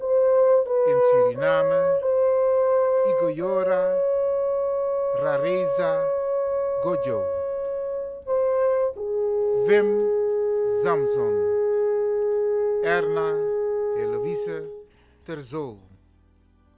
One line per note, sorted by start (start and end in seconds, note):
0.00 0.66 C5
0.66 1.33 B4
1.34 2.02 C#5
2.02 3.36 C5
3.38 8.26 C#5
8.26 8.93 C5
8.96 14.86 G#4